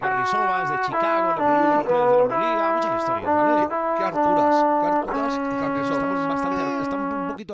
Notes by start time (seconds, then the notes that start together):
0.02 F#4
0.92 E4
1.38 D4
1.85 B3
2.29 E4
3.25 D4
3.69 E4
4.13 D4
5.12 C#4